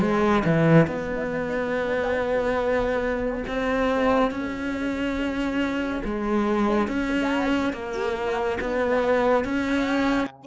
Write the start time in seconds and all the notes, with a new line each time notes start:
0.00 G#3
0.44 E3
0.86 B3
3.47 C4
4.30 C#4
6.04 G#3
6.87 C#4
7.73 A#3
8.60 B3
9.44 C#4